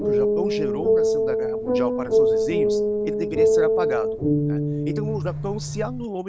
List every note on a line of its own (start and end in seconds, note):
0.00 0.81 G#3
0.81 1.64 A3
1.66 2.08 B3
2.09 2.49 A3
2.49 3.32 G#3
3.34 4.17 A3
4.21 5.05 D3